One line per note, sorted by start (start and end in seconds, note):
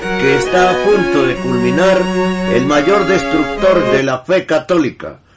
0.00 0.22 F#3
0.00 0.91 F#4
0.00 0.44 A#4
0.00 0.45 F#5
0.22 0.44 A#3
0.44 0.90 B3
0.44 0.89 D#5
0.44 1.34 G#5
0.89 1.35 C#4
0.89 1.37 F4
0.89 3.56 C#5
1.35 2.69 F#3
1.35 2.71 F#4
1.35 2.68 A#5
2.68 3.56 C#4
2.68 3.82 G#4
2.68 3.57 F5
3.56 3.99 G#3
3.56 3.99 C5
3.56 3.99 D#5
3.82 3.99 F#4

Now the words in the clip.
que está a punto de culminar el mayor destructor de la fe católica,